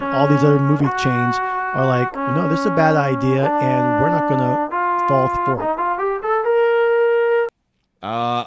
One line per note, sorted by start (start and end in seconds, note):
0.00 0.83 C#4
0.85 2.13 F#4
2.13 3.42 C#4
3.43 4.70 D4
4.70 5.56 F4
5.60 5.77 D#4
5.77 5.98 F4
5.98 6.19 G4
6.22 6.44 A4
6.44 7.49 A#4